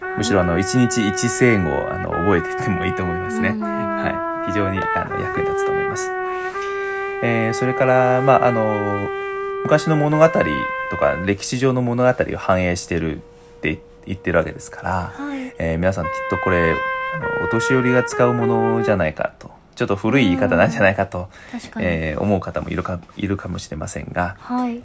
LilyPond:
\new Staff \with { instrumentName = "trumpet" } { \time 4/4 \tempo 4 = 101 fis'2.~ fis'8 gis'8 | fis'2 e'2 | a'8 g'16 fis'16 g'4 fis'4 g'4~ | g'1~ |
g'4 c''2 ais'4~ | ais'1~ | ais'2. c''4~ | c''4 ais'4. gis'8 g'4 | }